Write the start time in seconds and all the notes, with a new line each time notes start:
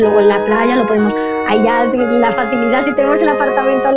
0.00 G#3 D#4 B4 G#5
0.49 F4
0.96 D#4 F#4 A#4 F#5
1.49 C5
1.95 C#4 G#4 C#5 F5
2.92 G#3 C5 D#5
3.46 F#4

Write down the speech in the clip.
luego en la playa lo podemos, ahí ya la facilidad, si tenemos el apartamento en